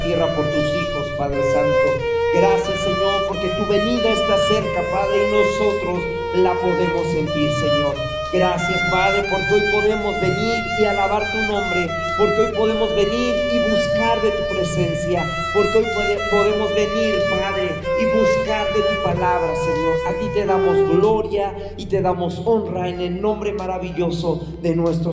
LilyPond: \new Staff \with { instrumentName = "violin" } { \time 4/4 \tempo 4 = 91 d''2 c''4 ais'4 | d''4 dis''4 d''4 c''4~ | c''4 ais'2 d''4 | dis''4 f''4 g''4 f''4~ |
f''4 g''8 f''8 e''4 d''4~ | d''2. e''4 | f''8 e''8 d''2 c''4 | d''4 b'2 g'4 | }